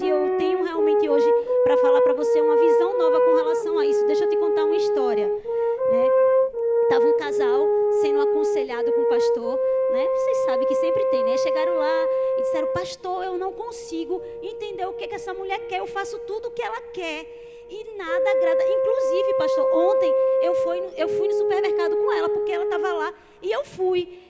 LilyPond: \new Staff \with { instrumentName = "horn" } { \time 4/4 \tempo 4 = 83 fis'4 gis'8 ais'8 b'4 ais'4 | b'8. ais'16 gis'2~ gis'8 ais'8 | c''4 ais'4 gis'2 | ais'4 c''2.~ |
c''2 ais'2~ | ais'1~ | ais'4 c''2.~ | c''4 gis'2. | }